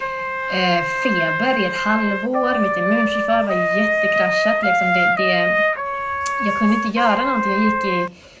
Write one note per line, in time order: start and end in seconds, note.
0.00 2.31 C5
2.33 3.48 D5
3.48 4.62 D#5
4.62 5.17 F5
5.17 5.74 D#5
5.75 6.91 C#5
6.95 8.08 C5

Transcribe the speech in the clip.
eh, feber i ett halvår, mitt immunförsvar var jättekraschat. Liksom det, det, jag kunde inte göra någonting. Jag gick i,